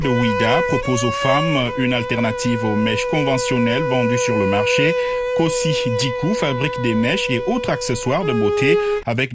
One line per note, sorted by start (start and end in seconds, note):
0.02 0.82 B4
0.82 1.64 C#5
1.66 8.20 B4
8.20 9.02 G#4